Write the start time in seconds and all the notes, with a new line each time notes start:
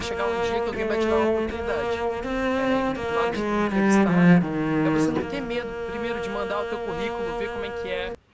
0.00 A#3
0.74 A3
1.50 A#3
2.23 C4
2.95 A#3
3.35 G#3
3.71 G3
4.07 F3
4.41 D#3
5.21 A#3